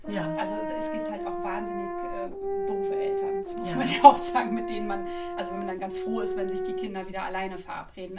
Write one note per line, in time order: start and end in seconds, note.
0.04 1.14 D#4
1.14 2.30 F4
2.31 3.45 G4
3.45 5.76 F4
5.77 6.90 F#4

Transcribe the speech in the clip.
Ja. Also es gibt halt auch wahnsinnig äh, doofe Eltern, das muss ja. man ja auch sagen, mit denen man, also wenn man dann ganz froh ist, wenn sich die Kinder wieder alleine verabreden.